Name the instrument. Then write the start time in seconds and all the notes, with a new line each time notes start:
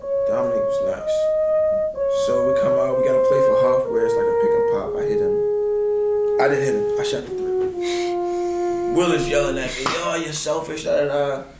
horn
0.00 C#5
0.97 D#5
1.94 C#5
2.89 C5
3.84 A#4
4.83 G#4
7.27 F#4
7.72 F4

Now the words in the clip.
Dominique was nice. So we come out. We got to play for Huff, where it's like a pick and pop. I hit him. I didn't hit him. I shot the three. Will is yelling at me, "Yo, you're selfish." Da, da, da.